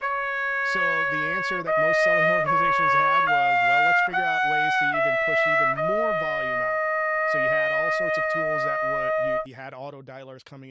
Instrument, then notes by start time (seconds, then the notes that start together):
trumpet
0.01 C#5
1.66 D#5
2.45 C#5
3.27 F5
4.12 F#5
4.93 E5
5.76 D#5